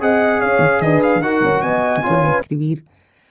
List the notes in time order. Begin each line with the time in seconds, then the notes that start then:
0.00 C4 G#4 D#5 F#5
0.39 C#4 C#5 F5
0.81 D4 B4 D#5
1.02 F5
1.21 D#4 F#4 A#4 F#5
1.43 C#4
1.61 B3 D#5 G#5
2.03 C#4 F4 C#5
2.23 B4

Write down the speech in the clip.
entonces eh, tú puedes escribir